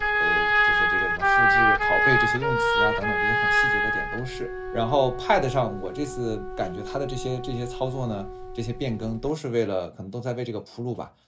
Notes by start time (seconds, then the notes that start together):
0.00 G#4
1.19 G4
1.78 G#4
2.41 A#4
3.01 G#4
4.21 F#4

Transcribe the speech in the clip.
呃，就是这个什么复制、拷贝这些用词啊，等等这些很细节的点都是。然后 Pad 上，我这次感觉它的这些这些操作呢，这些变更都是为了，可能都在为这个铺路吧。